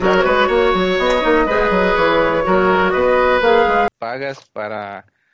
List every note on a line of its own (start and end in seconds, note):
0.00 0.24 F#3
0.00 1.21 F#4
0.00 0.24 A#4
0.00 0.97 C#5
0.24 0.48 G#3
0.24 0.47 B4
0.47 0.72 A#3
0.47 1.45 C#5
0.74 0.98 F#3
0.97 1.22 B3
0.97 1.95 D#5
1.21 1.46 A#3
1.21 1.45 D#4
1.46 1.70 G#3
1.46 2.43 G#4
1.46 2.43 B4
1.70 1.94 F#3
1.95 2.45 E3
1.95 2.90 C#5
2.43 2.94 F#3
2.43 3.40 F#4
2.43 2.92 A#4
2.90 3.40 B3
2.90 3.88 B4
2.90 3.39 D#5
3.40 3.65 A#3
3.40 3.88 G#4
3.40 3.88 F5
3.67 3.88 G#3